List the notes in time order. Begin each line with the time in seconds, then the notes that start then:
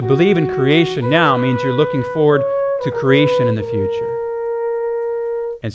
0.01 F#4
1.00 B4
2.30 C#5
2.79 B4
2.92 A#4
3.05 B4
3.58 A#4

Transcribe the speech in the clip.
believe in creation now means you're looking forward to creation in the future. And